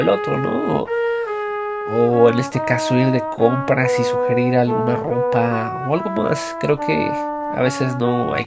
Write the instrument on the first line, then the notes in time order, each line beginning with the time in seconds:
trombone
0.00 G#4
0.86 A#4
1.26 G#4
2.12 C#4
2.53 D#4
3.38 C#4
3.79 B3
4.64 A3
5.09 B3
5.50 F#4
5.92 E4
6.76 D4
7.62 C#4
8.03 F#4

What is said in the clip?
el otro, ¿no? O, o, en este caso ir de compras y sugerir alguna ropa o algo más. Creo que a veces no hay